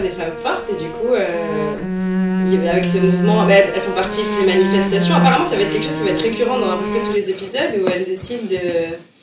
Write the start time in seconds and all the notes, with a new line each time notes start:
0.00 A#3
1.32 G#3
1.81 F#3
2.71 F3
3.56 A#3
4.04 G#3
4.47 G3
4.90 F3
5.36 D#3
6.30 G#3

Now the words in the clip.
des femmes fortes et du coup, euh, avec ce mouvement, bah, elles font partie de ces manifestations. Apparemment, ça va être quelque chose qui va être récurrent dans à peu près tous les épisodes où elles décident de